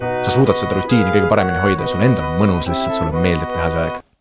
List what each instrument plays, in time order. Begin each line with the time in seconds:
0.00 tuba B2, trombone D#4, flute F#4, clarinet B4
0.43 tuba B3, trombone F#4, flute B4, clarinet D#5
0.88 tuba A#3, trombone G#4, clarinet F5
1.11 tuba G#3
1.32 tuba A#3, trombone F#4, flute C#5, clarinet F#5
1.77 tuba B3, flute B4, clarinet D#5
2.65 tuba C4, trombone E4, flute G4, clarinet E5
2.88 flute A4
3.10 tuba B3, trombone F#4, flute B4, clarinet D#5